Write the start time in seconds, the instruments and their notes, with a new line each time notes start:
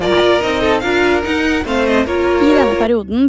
0.00 cello A#3, viola F4, violin A#4 D5
0.41 cello C4, viola D#4, violin D#5
0.60 violin A4
0.79 cello D4, viola F4, violin A#4 F5
1.22 viola D#4, cello D#4, violin F#5
1.64 cello A3, viola C4, violin C5 F5
1.85 violin D#5
2.04 cello A#3, viola F4, violin A#4 C#5
2.46 viola F#4
2.69 viola F4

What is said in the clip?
det her. I denne perioden